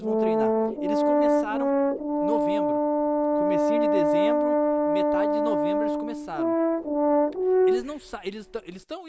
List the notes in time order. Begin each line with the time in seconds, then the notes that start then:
0.00 A3
0.75 D4
1.47 C#4
1.98 D4
6.34 E4
6.84 D4
7.34 F#4